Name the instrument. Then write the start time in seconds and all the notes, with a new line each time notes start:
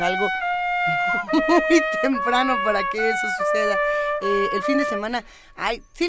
trumpet
0.00 F#5
0.41 F5
1.27 D#5
2.12 C#5
2.97 F#5
3.38 D5
4.21 C#5
4.62 D5